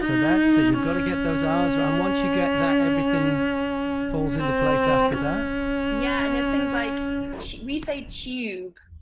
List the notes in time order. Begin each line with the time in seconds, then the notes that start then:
0.00 D#4
0.74 C#4
4.39 C4
5.13 C#4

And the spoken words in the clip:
So that's it. You've got to get those R's right. And once you get that, everything falls into place after that. Yeah, and there's things like we say tube,